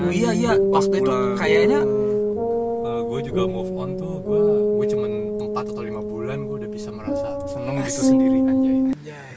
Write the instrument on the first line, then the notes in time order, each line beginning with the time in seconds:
tuba
0.00 F3
0.48 G3
1.42 G#3
2.36 A#3
3.33 F#3
4.24 G#3
7.06 C#4
8.00 C4